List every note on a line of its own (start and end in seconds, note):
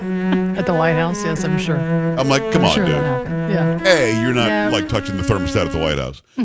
0.00 0.54 F#3
0.58 1.09 B3
1.09 1.36 G#3
1.38 1.64 F#3
1.64 2.18 E3
2.21 2.71 A3
2.71 3.25 B3
3.28 3.79 E3
3.79 4.33 E4
4.34 4.87 D#4
4.87 5.93 C#4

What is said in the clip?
At the White House, yes, I'm sure. I'm like, come I'm on, sure dude. that happened. Yeah. A, you're not No. like touching the thermostat at the White House,